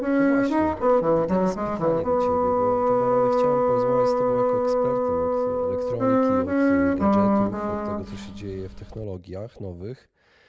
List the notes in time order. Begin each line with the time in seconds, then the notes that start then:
0.00 C#4
0.49 D#4
0.80 B3
1.00 E3
1.28 F#3
1.55 G#3
1.78 E3
2.02 B3
5.98 C4
6.45 C#4
6.99 G3
7.50 G#3